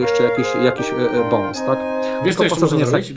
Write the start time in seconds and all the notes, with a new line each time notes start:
0.00 A#3 A#4 C#5 F5
0.36 G#4 C5
0.75 D#4 G4 A#4 G5
1.16 D4 F4
1.53 C4 D#4 C5 G#5